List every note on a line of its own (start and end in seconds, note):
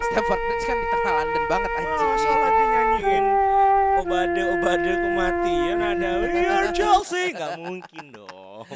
0.00 1.99 A#4
1.99 2.99 A4
3.01 4.01 G4
4.04 7.00 F4